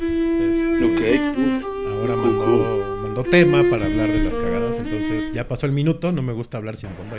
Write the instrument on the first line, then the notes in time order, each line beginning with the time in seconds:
viola
0.00 E4
1.08 D4
1.34 C4
1.61 G4
3.25 F4
3.77 D#4
4.30 A#3
4.85 D#4